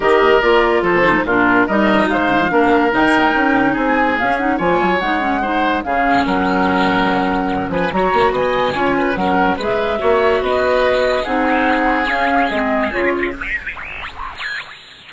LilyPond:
<<
  \new Staff \with { instrumentName = "flute" } { \time 4/4 \tempo 4 = 144 dis''4 d''4 c''4 ais'4 | dis''4 f''2 g''4~ | g''4 gis''4 f''8 fis''8 gis''4 | fis''2 f''4 fis''4~ |
fis''2~ fis''8 gis''8 ais''4 | gis''2 fis''4 e''4~ | e''4 dis''2 fis''4~ | fis''4 f''4 dis''4 cis''4 | }
  \new Staff \with { instrumentName = "oboe" } { \time 4/4 ais'2 a'4 f'4 | ais'4 c''4 ais'2~ | ais'4 gis'2 cis''4~ | cis''4 c''4 gis'4 ais'4~ |
ais'2~ ais'8 b'8 cis''4 | dis''4 cis''8 b'8 ais'4 b'4 | cis''4 b'2 gis'4~ | gis'1 | }
  \new Staff \with { instrumentName = "clarinet" } { \time 4/4 g'4 f'4. dis'8 d'4 | dis'2 d'4 dis'4~ | dis'2 cis'8 dis'8 f'4 | dis'8 cis'8 dis'4 cis'2~ |
cis'2. fis'4~ | fis'4 f'4 cis'4 gis'4 | fis'2. dis'4~ | dis'4 cis'4 c'4 f'4 | }
  \new Staff \with { instrumentName = "bassoon" } { \time 4/4 dis4 ais4 f4 ais,4 | g4 gis4 ais4 dis'4 | cis'4 c'4 cis'4 f8 fis8 | gis2 cis4 fis4~ |
fis2~ fis8 f8 fis8 ais8 | b4 cis'4 fis4 gis4 | ais4 b2 c'4~ | c'4 cis'4 gis4 cis4 | }
>>